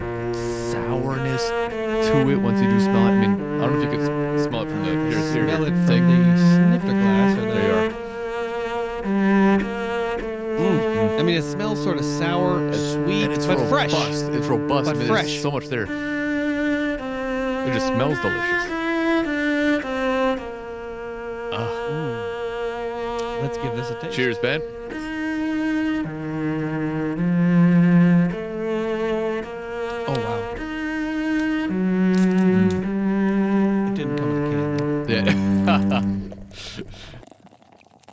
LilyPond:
\new Staff \with { instrumentName = "cello" } { \time 4/4 \tempo 4 = 53 ais,4 ais8 a8 g4 d4 | dis4 f4 g8 a8 ais4 | g8 ais8 a4 d2~ | d2 d'4 c'4 |
f'8 e'8 d'8 c'8 ais2~ | ais2 dis'4 dis4 | f4 a4 ais4 dis'4 | fis4 g4 d4 g,4 | }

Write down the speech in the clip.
sourness to it once you do smell it. I mean, I don't know if you could smell it from I the here, here, smell here. it from Take- the snifter glass or the. there you are. Mm. I mean, it smells sort of sour, It's- sweet, and it's but robust. fresh. It's robust. But I mean, there's fresh. so much there. It just smells delicious. Ah, Let's give this a taste. cheers, Ben. Oh wow. Mm. It didn't come in a can though. Yeah.